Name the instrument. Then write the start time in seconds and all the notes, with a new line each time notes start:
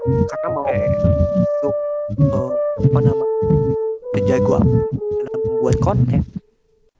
horn
0.00 A#4
0.28 D#5
0.62 D5
2.16 C#5
2.47 D5
2.77 A4
4.02 B4
4.62 A4
4.97 G#4
5.27 A4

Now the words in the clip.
Karena mau itu eh, apa namanya sejago apa dalam membuat konten